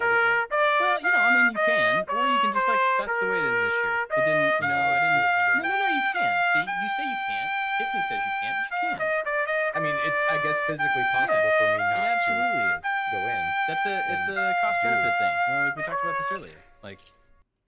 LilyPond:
\new Staff \with { instrumentName = "trumpet" } { \time 4/4 \tempo 4 = 117 ais'4 d''4 f''4 dis''4 | cis''4 c''4 ais'2 | dis''4 f''2 g''4 | f''4 g''2.~ |
g''4 f''8 dis''8 d''8 dis''8 d''4~ | d''4 g''4 dis''4 f''4~ | f''4 g''2. | f''2~ f''8. dis''16 cis''4 | }